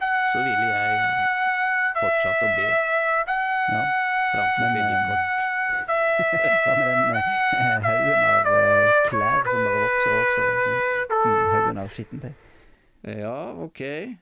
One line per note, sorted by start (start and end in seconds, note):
0.00 1.94 F#5
1.94 3.25 E5
3.26 5.87 F#5
5.87 7.13 E5
7.13 7.78 F#5
7.83 8.44 E5
8.44 9.09 D5
9.11 9.44 C#5
9.45 11.08 B4
11.10 11.75 A4